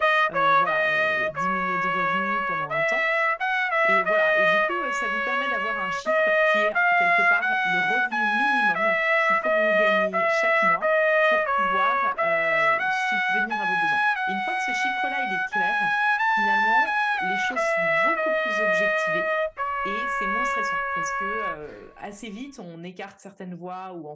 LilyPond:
\new Staff \with { instrumentName = "trumpet" } { \time 4/4 \tempo 4 = 89 dis''8 cis''8 dis''4 cis''2 | e''4 fis''8 e''8 dis''4 cis''4~ | cis''4 dis''4 f''4 fis''4 | gis''4 e''4 dis''4 e''4 |
dis''4 cis''4 e''4 fis''4 | gis''4 fis''2 gis''4 | a''4 gis''8 fis''8 e''4 dis''4~ | dis''4 cis''2. | }